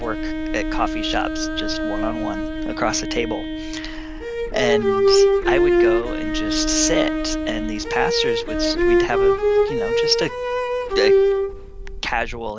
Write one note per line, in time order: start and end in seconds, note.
0.00 4.21 D#4
4.21 4.51 A#4
4.54 4.82 G#4
4.82 5.42 G4
5.43 6.03 F4
6.04 7.84 D#4
7.84 8.45 A#4
8.47 8.77 D#4
8.77 9.07 F4
9.10 9.38 G4
9.38 9.68 G#4
9.68 10.28 A#4
10.28 10.88 B4
10.89 11.50 G4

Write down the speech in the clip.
work at coffee shops, just one on one across a table. And I would go and just sit, and these pastors would, we'd have a, you know, just a, a casual